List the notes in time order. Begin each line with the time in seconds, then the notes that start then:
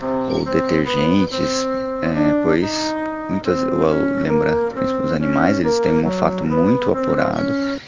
0.00 C3
0.45 C4
0.84 B3
1.30 C4
2.14 D4
2.61 D#4
3.44 C4
3.88 C#4
4.27 A#3
4.75 C4
5.19 C#4
5.63 A#3
6.03 F#3
6.48 B3
6.92 C4
7.34 C#4